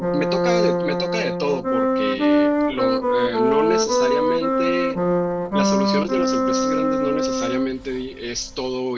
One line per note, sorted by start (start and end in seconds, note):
0.00 1.62 F3
1.62 2.17 C4
2.17 2.72 D4
2.76 3.00 C4
3.00 3.28 B3
3.32 3.86 A3
3.86 4.40 B3
4.40 4.94 C4
4.94 5.49 F3
5.50 6.05 G3
6.07 7.72 C4